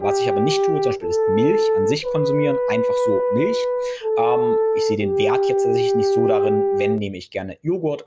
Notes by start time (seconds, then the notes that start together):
0.00 G4
1.00 A4
2.02 B4
4.01 A4
4.99 G4